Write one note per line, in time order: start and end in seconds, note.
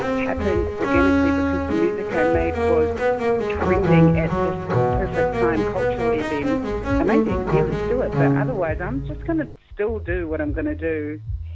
0.00 0.39 C4
0.39 0.82 G#3
0.84 1.69 C#4
1.69 2.12 G#3
2.13 2.53 B3
2.53 2.96 A#3
2.98 3.19 B3
3.19 3.39 A#3
3.39 3.61 G#3
3.63 3.85 F#3
3.86 4.28 E3
4.28 4.71 F#3
4.72 5.13 B2
5.13 5.32 B3
5.32 5.54 A#3
5.55 5.76 G#3
5.76 5.97 B3
5.97 6.19 A#3
6.20 6.41 D#4
6.42 6.63 C4
6.63 6.83 G#3
6.83 7.05 C#4
7.08 7.27 A3
7.27 7.48 F#3
7.51 7.70 D#3
7.70 8.13 G#3
8.13 8.56 C#3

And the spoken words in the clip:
happened organically because the music I made was trending at this perfect time culturally, then amazing. Yeah, let's do it. But otherwise, I'm just going to still do what I'm going to do.